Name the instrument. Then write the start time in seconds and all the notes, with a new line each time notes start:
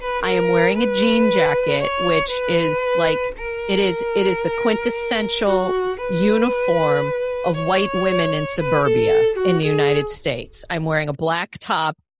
violin
0.00 B4
0.23 A#4
0.75 B4
1.79 C#5
2.28 B4
3.37 A#4
5.46 F#4
5.97 B4
7.53 C#5
8.59 B4
8.84 A4
9.36 F#4
9.62 G#4